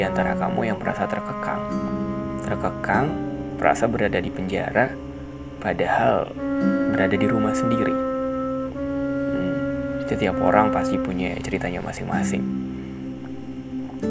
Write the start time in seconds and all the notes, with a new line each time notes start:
0.00 F#3
0.82 G#3
3.19 C#3
6.34 C#4
7.13 C4
8.72 C#4
10.28 C4